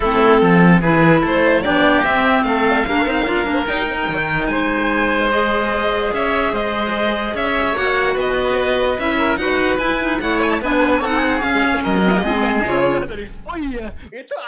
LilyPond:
<<
  \new Staff \with { instrumentName = "violin" } { \time 4/4 \tempo 4 = 147 a'2 b'4 c''4 | d''4 e''4 f''2~ | f''4 g''2 gis''4~ | gis''4 dis''2 e''4 |
dis''2 e''4 fis''4 | dis''2 e''4 fis''4 | gis''4 fis''8 gis''16 a''16 gis''4 fis''4 | f''4 dis''2 cis''4 | }
  \new Staff \with { instrumentName = "oboe" } { \time 4/4 e'4 a'4 gis'4 a'4 | g'2 a'4 ais'4~ | ais'2. c''4~ | c''2. cis''4 |
c''2 cis''2 | b'2~ b'8 ais'8 b'4~ | b'4 cis''4 b'4 a'8 gis'8~ | gis'4 ais'4 gis'2 | }
  \new Staff \with { instrumentName = "clarinet" } { \time 4/4 c'2 e'2 | d'4 c'2 d'8 dis'8 | f'8 d'8 dis'2.~ | dis'4 gis'2.~ |
gis'2. fis'4~ | fis'2 e'4 fis'4 | e'8 dis'8 e'4 d'4 dis'4 | cis'4. c'16 ais16 c'4 f'4 | }
  \new Staff \with { instrumentName = "cello" } { \time 4/4 a4 f4 e4 a4 | b4 c'4 a4 ais8 c'8 | d'8 ais8 dis'4 dis4 gis4~ | gis2. cis'4 |
gis2 cis'4 ais4 | b2 cis'4 dis'4 | e'4 a4 b4 c'4 | cis'4 fis4 gis4 cis4 | }
>>